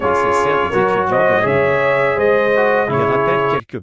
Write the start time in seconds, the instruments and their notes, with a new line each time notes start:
0.00 tuba C#4, trombone F4, horn G#4, trumpet C#5
0.69 tuba F#3, trombone F#4, horn A#4
1.09 horn C5, trumpet D#5
1.42 tuba C#3, trombone G#4, horn C#5, trumpet E5
2.15 tuba G#3, horn C5, trumpet D#5
2.56 trombone F#4
2.87 tuba C#3, trombone E4, horn G#4, trumpet C#5